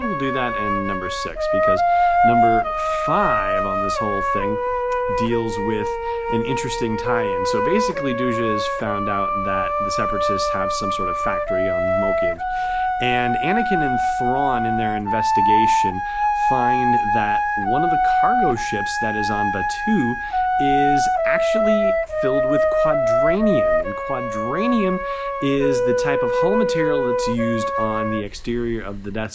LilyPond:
\new Staff \with { instrumentName = "flute" } { \time 4/4 \tempo 4 = 68 cis''4. dis''8 f''4 dis''4~ | dis''8 cis''8 b'4 ais'2 | b'4 cis''4 d''2~ | d''4 e''4 fis''2~ |
fis''4 a''4 gis''2 | fis''4 gis''2 fis''4 | e''4 dis''4 e''8 dis''8 cis''4~ | cis''4 b'2 cis''4 | }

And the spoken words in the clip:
we'll do that in number six because number five on this whole thing deals with an interesting tie-in. So basically, Duja has found out that the separatists have some sort of factory on Mokiv, And Anakin and Thrawn, in their investigation, find that one of the cargo ships that is on Batuu is actually filled with quadranium. And quadranium is the type of hull material that's used on the exterior of the Death